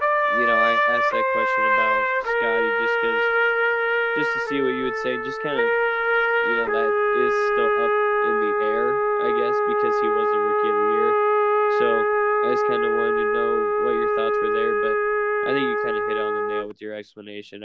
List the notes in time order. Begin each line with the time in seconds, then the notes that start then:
0.00 D5
1.12 C5
2.25 A#4
4.46 A4
5.56 A#4
6.67 G#4